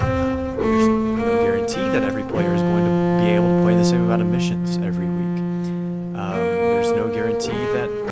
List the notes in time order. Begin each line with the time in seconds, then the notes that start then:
0.00 C4
0.62 A3
1.18 A#3
1.72 C4
2.36 F3
6.32 A#3
7.51 G#3